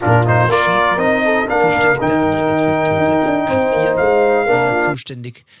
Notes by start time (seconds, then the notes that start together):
0.00 A#2 D4 F4 A#4
0.26 D#4 C5
0.48 A#3 F4 A#4 D5
0.97 C4 D#4 D#5
1.24 A4
1.47 A#3 D4 A#4 F5
2.00 D#3 D#4 G5
2.98 D#4
3.25 D4
3.46 C4 C5
3.72 A#3
3.96 G#3 F5
4.45 A#3 D4 A#4
4.71 F4